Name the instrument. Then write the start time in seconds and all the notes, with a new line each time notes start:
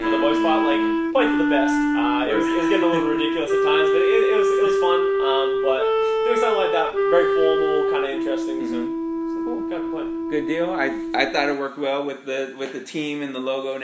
clarinet
0.01 E4
1.14 D4
2.31 E4
3.46 G4
5.76 A4
6.93 G4
8.08 E4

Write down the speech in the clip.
For the Mhm, most part, like mhm. probably for the best. Uh, it, was, it was getting a little ridiculous at times, but it, it was it was fun. Um, but doing something like that, very formal, kind of interesting. So Mhm. Cool. can't complain. good deal. I I thought it worked well with the with the team and the logo and